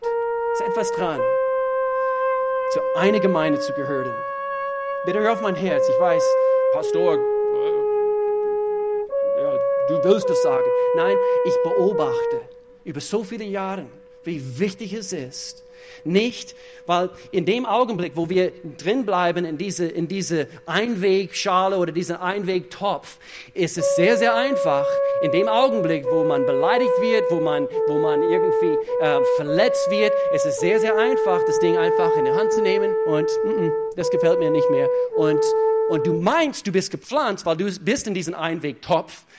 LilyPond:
\new Staff \with { instrumentName = "horn" } { \time 4/4 \tempo 4 = 53 ais'4 c''2 cis''4~ | cis''4 c''4 gis'2 | cis''4 b'4. ais'8 b'4~ | b'1~ |
b'1~ | b'4 cis''2 b'4~ | b'8 a'4 b'8 cis''4 a'4~ | a'2 b'4 a'4 | }